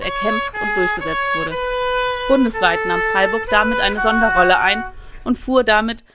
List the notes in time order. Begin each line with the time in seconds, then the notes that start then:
0.00 C#5
0.53 G#4
1.00 C#5
1.50 B4
2.53 A4
3.47 B4
3.95 F#4